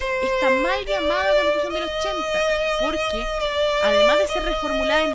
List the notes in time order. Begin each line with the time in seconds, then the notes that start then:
0.00 C5
0.86 D5
1.69 D#5
3.39 D5
4.28 D#5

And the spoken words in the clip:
esta mal llamada constitución del 80, porque además de ser reformulada en